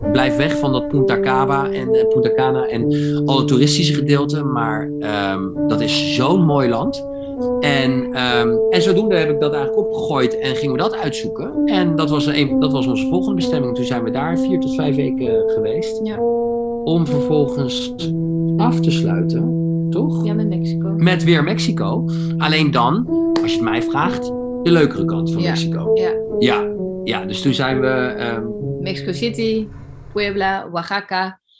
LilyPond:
\new Staff \with { instrumentName = "tuba" } { \time 4/4 \tempo 4 = 65 d'4 g4 a4 d4~ | d2 d'4 cis'4 | b4 a2.~ | a8 d'4 c'4 b4 c'8~ |
c'8 a4 ais4 b4 e8~ | e1~ | e4 e'4 b4 e4 | a8 gis8 fis4 gis4 cis4 | }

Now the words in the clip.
Blijf weg van dat Punta Cana en, en Punta Cana en alle toeristische gedeelten. Maar ehm, dat is zo'n mooi land. En, ehm, en zodoende heb ik dat eigenlijk opgegooid en gingen we dat uitzoeken. En dat was, een, dat was onze volgende bestemming. Toen zijn we daar vier tot vijf weken geweest. Ja. Om vervolgens af te sluiten, toch? Ja, met Mexico. Met weer Mexico. Alleen dan, als je het mij vraagt, de leukere kant van Ja, Mexico. ja. Ja, ja, dus toen zijn we. ehm, Mexico City, Puebla, Oaxaca,